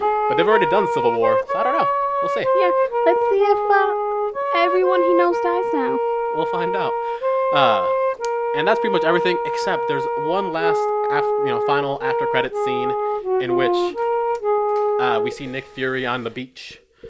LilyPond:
\new Staff \with { instrumentName = "saxophone" } { \time 4/4 \tempo 4 = 125 gis'4 ais'4. c''8 cis''4~ | cis''4 c''4 ais'4 gis'4~ | gis'4 cis''4 c''4 ais'4~ | ais'2. c''4~ |
c''4 ais'2.~ | ais'2 gis'2~ | gis'4 ais'4 gis'4. fis'8 | f'4 ais'4 gis'2 | }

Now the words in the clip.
But they've already done Civil War, so I don't know. We'll see. Yeah, let's see if uh, everyone he knows dies now. We'll find out. Uh, and that's pretty much everything. Except there's one last, af- you know, final after credit scene in which uh, we see Nick Fury on the beach,